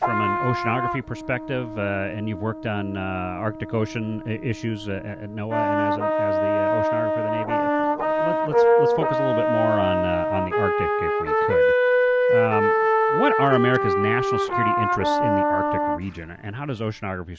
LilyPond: \new Staff \with { instrumentName = "trombone" } { \time 4/4 \tempo 4 = 120 f'2 dis'2~ | dis'1~ | dis'2. d'4 | dis'2. d'4 |
dis'4 ais4 dis'2~ | dis'4 gis'4. a'8 b'4~ | b'4 a'2 g'4~ | g'4 f'4 d'2 | }